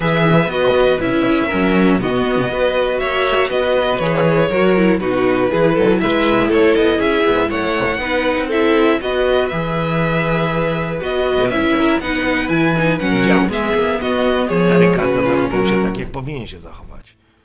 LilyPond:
<<
  \new Staff \with { instrumentName = "violin" } { \time 4/4 \tempo 4 = 120 e''4 dis''4 e''2 | dis''2 e''4 dis''4 | cis''2 b'2 | e''4 cis''8 dis''8 e''4 fis''4~ |
fis''4 e''4 dis''4 e''4~ | e''2 dis''4 e''4 | fis''4 gis''4 fis''4 e''4 | dis''4 cis''4 b'4 ais'4 | }
  \new Staff \with { instrumentName = "violin" } { \time 4/4 b'2. ais'4 | fis'4 b'4 cis''4 b'4~ | b'4 ais'4 fis'4 gis'8 a'8 | b'4 a'4 gis'4 cis''4 |
b'4 a'4 b'2~ | b'2.~ b'8 ais'8 | b'2~ b'16 ais'8. gis'4 | fis'4 gis'4 fis'8 f'8 fis'4 | }
  \new Staff \with { instrumentName = "viola" } { \time 4/4 gis'4 fis'4 e'4 cis'4 | b4 fis'2. | gis'4 fis'8 e'8 dis'4 e'4~ | e'1 |
dis'4 e'4 fis'4 gis'4~ | gis'2 fis'4 e'4 | dis'4 e'8 dis'8 cis'4 b4~ | b4. gis8 cis'2 | }
  \new Staff \with { instrumentName = "cello" } { \time 4/4 e4 b4 cis'4 fis4 | b2 ais4 b4 | e4 fis4 b,4 e8 fis8 | gis4 a8 b8 cis'8 b8 a4 |
b8. c'4~ c'16 b4 e4~ | e2 b4 cis'4 | b4 e4 fis4 gis8 ais8 | b4 f4 cis4 fis4 | }
>>